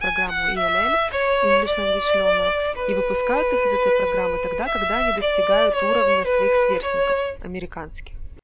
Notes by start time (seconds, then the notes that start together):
0.00 G#5
0.29 F#5
0.56 E5
1.12 C#5
1.65 D5
2.75 B4
4.65 E5
5.21 D5
5.73 C#5
6.25 B4
6.82 C#5